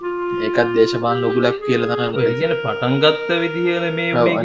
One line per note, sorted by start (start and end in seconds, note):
0.00 1.06 F4
1.06 1.59 G4
1.59 2.12 G#4
2.13 4.27 A#4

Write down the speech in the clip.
ඒකත් දේශපාන් ලොගුලක් කියල තම කියන පටන්ගත්ත විදිහල මේ